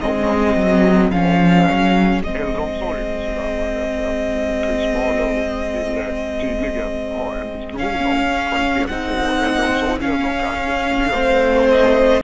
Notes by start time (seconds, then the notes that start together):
0.00 G#3 C4 G#4 D#5
0.55 F#3
1.10 F3 C#4 F5
1.69 F#3
2.22 G#3 C4 D#5
7.76 C#4 F5
8.86 C4 D#4 F#5
10.00 C#4 F5
11.11 A3 C4 C5
11.71 D#5